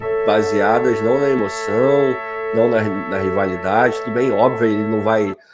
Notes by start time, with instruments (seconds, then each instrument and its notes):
0.00 tuba A3, trombone A4, horn C#5, trumpet E5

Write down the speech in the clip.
baseadas não na emoção, não na, na rivalidade. Tudo bem, óbvio, ele não vai